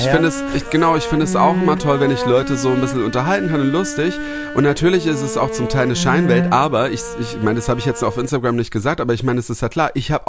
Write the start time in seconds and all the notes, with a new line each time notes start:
0.01 C#4
0.62 A#3
1.20 F#3
1.77 B3
2.37 C#4
2.96 D4
4.79 A3
5.92 F3
6.55 A#3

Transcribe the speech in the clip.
Ich finde es, ich, genau, ich finde es auch immer toll, wenn ich Leute so ein bisschen unterhalten kann und lustig. Und natürlich ist es auch zum Teil eine Scheinwelt, aber ich, ich meine, das habe ich jetzt auf Instagram nicht gesagt, aber ich meine, es ist ja klar, ich habe